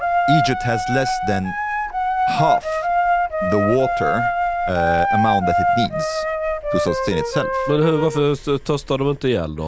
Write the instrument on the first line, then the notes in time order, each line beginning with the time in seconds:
flute
0.00 F5
0.47 F#5
1.43 G#5
1.91 F#5
2.36 F5
2.62 D#5
2.82 F5
3.29 D#5
3.78 F5
4.74 G5
5.40 F5
5.89 D#5
6.62 D5
6.85 C5
7.09 A#4
7.31 C5
7.80 A#4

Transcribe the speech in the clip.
Egypt has less than half the water uh, amount that it needs to sustain itself. Men hur, varför törstar de inte ihjäl då?